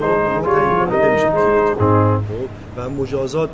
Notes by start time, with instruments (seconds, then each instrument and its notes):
0.00 tuba G#3, trombone D#4, horn G#4, trumpet C5
0.44 tuba G3, trombone F4, trumpet C#5
0.69 tuba F3
0.87 tuba G3, trombone D#4, horn A#4, trumpet D#5
1.12 tuba D#3
1.32 tuba G#3, horn G#4, trumpet C5
1.76 tuba G#2, trombone C4, horn D#4, trumpet G#4